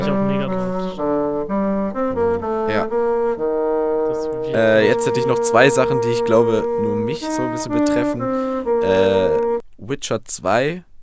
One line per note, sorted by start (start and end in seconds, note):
0.00 0.46 G3
0.46 0.94 F#3
0.96 1.44 D3
1.48 1.93 G3
1.93 2.14 C4
2.14 2.38 A#3
2.40 2.88 A3
2.89 3.36 A#3
3.36 4.79 D#3
4.79 7.19 A#3
7.20 7.68 D#4
7.68 8.16 D4
8.18 8.64 C4
8.64 9.60 A#3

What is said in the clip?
mich auch mega drauf. No. Ja. Äh, jetzt cool. hätte ich noch zwei Sachen, die ich glaube nur mich so ein bisschen betreffen. Äh, Witcher 2